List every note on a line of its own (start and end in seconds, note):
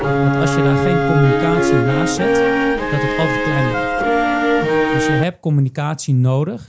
0.00 1.55 C#3
0.00 1.23 C#4
0.00 2.19 G#4
0.00 2.17 F5
1.23 1.54 D#4
1.54 1.86 C#4
1.54 1.85 F4
1.85 2.17 C4
1.85 2.16 D#4
2.17 2.76 A#3
2.17 2.76 C#4
2.17 2.78 A#4
2.17 2.79 G5
2.76 4.00 G#3
2.76 4.00 D#4
2.76 4.02 C5
2.76 3.72 G#5
3.72 4.65 F5
4.03 4.61 A#3
4.03 4.64 D4
4.03 5.23 A#4
4.61 5.23 D#3
4.61 5.23 D#4
4.61 5.23 G5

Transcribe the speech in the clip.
dat als je daar geen communicatie naast zet, dat het altijd klein blijft. Dus je hebt communicatie nodig.